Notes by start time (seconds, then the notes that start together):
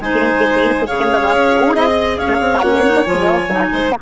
0.00 G#3 D#4 C5 G#5
0.86 C#3 G#4 C#5 F5
1.30 C#4
1.73 C4 D#5
2.17 C#4 C#5 F5
2.40 C4
2.60 A#3 C#4 F#5
2.84 D#4
3.03 F3 F4 G#5
3.48 F#3 D#4
3.72 G#3 C5